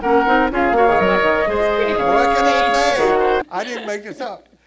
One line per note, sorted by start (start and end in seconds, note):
0.00 0.26 A#3
0.00 0.26 C#4
0.00 0.51 A#4
0.00 0.49 F#5
0.26 0.50 C4
0.26 0.50 D#4
0.51 0.71 C#4
0.51 0.74 F4
0.51 0.76 G#4
0.51 1.00 F5
0.71 0.96 A#3
0.71 0.87 F#4
0.71 1.49 C#5
0.88 0.97 G#4
0.97 1.22 F#3
0.97 1.46 A#4
0.97 1.97 D#5
1.22 1.46 D#3
1.46 1.96 G#3
1.46 2.93 G#4
1.46 1.98 C5
1.97 2.95 C#3
1.97 3.19 C#5
1.97 2.94 F5
2.94 3.42 D#3
2.94 3.42 F#4
2.94 3.42 F#5
3.19 3.42 C5